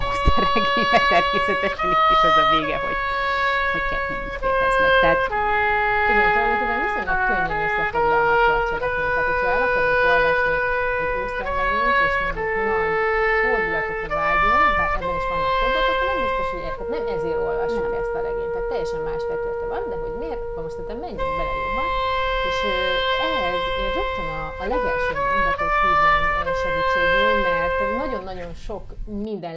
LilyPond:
\new Staff \with { instrumentName = "oboe" } { \time 4/4 \tempo 4 = 68 cis''2 dis''4 cis''4~ | cis''4 c''4 gis'2 | fis'8 gis'8 ais'4 b'2~ | b'4 cis''4 a'2 |
d''4 c''2 ais'4~ | ais'1 | c''1 | b'8 cis''8 d''4 c''2 | }